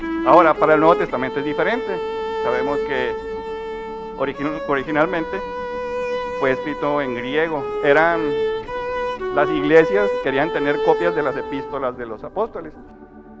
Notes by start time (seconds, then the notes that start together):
0.00 E4
0.55 G#4
1.10 A4
4.33 C#5
4.86 B4
7.55 G#4
8.10 A4
8.67 B4
9.19 F#4
9.73 B4
10.26 A4